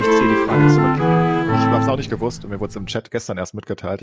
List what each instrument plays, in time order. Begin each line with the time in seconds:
0.00 double bass A3, clarinet E4, violin A4, trumpet C5
0.28 violin G4
0.48 double bass D3, clarinet D4, violin F4, trumpet B4
0.75 clarinet C4, trumpet A4
0.98 double bass E3, clarinet B3, violin E4, trumpet G#4
1.47 double bass A2, clarinet C4, trumpet A4